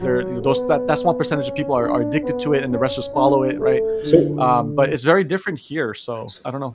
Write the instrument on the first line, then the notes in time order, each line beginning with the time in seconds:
tuba
0.00 F#3
0.44 B3
1.32 C#4
1.81 D4
2.23 B3
2.71 C#4
3.13 D4
3.59 A3
4.03 D3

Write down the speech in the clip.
They're you know those that, that small percentage of people are, are addicted to it, and the rest just follow it, right? So, Um, but it's very different here, so I don't know.